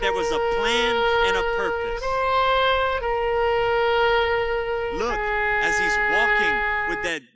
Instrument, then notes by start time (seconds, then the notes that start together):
oboe
0.00 A#4
2.01 C5
3.00 A#4
5.08 G#4